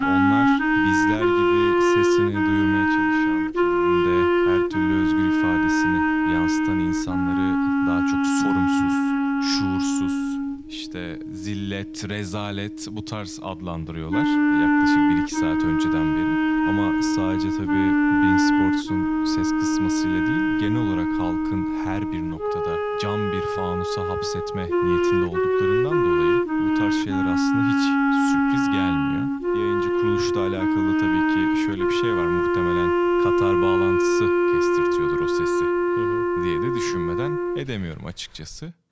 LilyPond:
\new Staff \with { instrumentName = "clarinet" } { \time 4/4 \tempo 4 = 51 cis'8 dis'8 f'4 dis'4 f'4 | dis'2 cis'2~ | cis'4 dis'2. | d'4 dis'2 d'4 |
dis'2. gis'4~ | gis'4 f'8 fis'8 f'8 dis'8 cis'4~ | cis'4 f'4 dis'4 f'4~ | f'1 | }